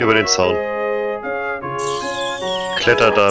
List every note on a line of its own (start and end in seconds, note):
0.00 0.42 C#4
0.00 0.23 E4
0.00 0.22 G#4
0.00 0.40 E5
0.22 0.42 F#4
0.22 0.42 A#4
0.41 1.22 G#3
0.41 1.61 G#4
0.41 1.22 C5
0.41 1.21 D#5
1.22 1.62 C#4
1.22 1.61 C#5
1.22 1.61 F5
1.61 2.01 C#3
1.61 2.40 F4
1.61 2.01 G#4
1.61 2.00 C#5
2.00 2.41 C#4
2.00 2.81 C#5
2.00 2.40 G#5
2.40 2.82 F#3
2.40 2.80 F#4
2.40 2.80 A#5
2.81 3.19 G#3
2.81 3.01 E4
2.81 3.19 B4
2.81 3.19 G#5
3.05 3.19 D#4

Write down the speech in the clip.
über den Zaun. Klettert da